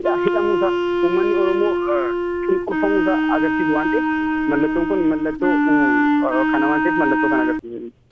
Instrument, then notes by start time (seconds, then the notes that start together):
clarinet
0.02 F4
2.68 D#4
5.39 D4
6.28 D#4